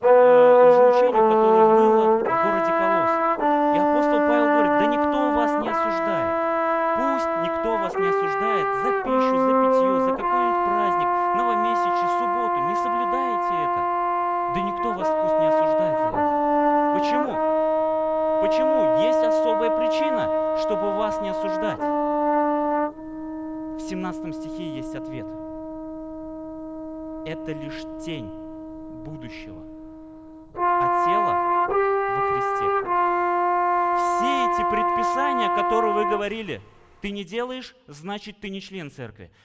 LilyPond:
\new Staff \with { instrumentName = "trombone" } { \time 4/4 \tempo 4 = 53 b4 a4 e'4 d'4~ | d'4 e'2 g'4 | c'4 f'2.~ | f'4~ f'16 dis'4 d'4 dis'8.~ |
dis'2.~ dis'16 d'8.~ | d'16 dis'2.~ dis'8.~ | dis'2. f'4 | g'4 f'2. | }